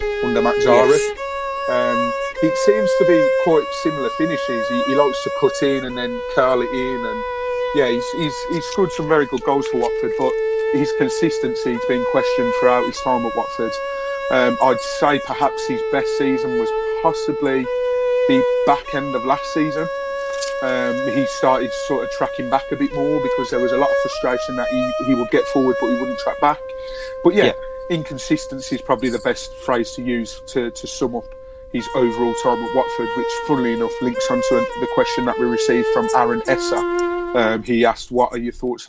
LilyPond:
\new Staff \with { instrumentName = "violin" } { \time 4/4 \tempo 4 = 51 gis'4 cis''4 c''4 cis''4~ | cis''4 b'2. | a'2 b'4 cis''4~ | cis''4 a'2 b'4 |
cis''2.~ cis''8 b'8 | cis''8 dis''4 cis''4 c''4.~ | c''2. ais'4~ | ais'4 c''8 ais'8 a'4 f'4 | }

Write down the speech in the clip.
under Mazzarri. Yes. Um, he seems to be quite similar finishes. He, he likes to cut in and then curl it in, and yeah, he's he's he's scored some very good goals for Watford, but his consistency's been questioned throughout his time at Watford. Um, I'd say perhaps his best season was possibly the back end of last season. Um, he started sort of tracking back a bit more because there was a lot of frustration that he, he would get forward but he wouldn't track back. But yeah, Yeah. inconsistency is probably the best phrase to use to, to sum up his overall time at Watford, which funnily enough links onto the question that we received from Aaron Esser. Um, he asked, "What are your thoughts